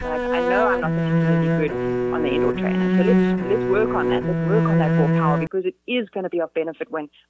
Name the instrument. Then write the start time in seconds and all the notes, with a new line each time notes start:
cello
0.00 B3
0.83 E3
1.70 B2
2.55 F#3
3.40 B2
4.21 E3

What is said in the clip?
Like I know I'm not particularly good on the indoor trainer, so let's let's work on that. Let's work on that raw power because it is going to be of benefit when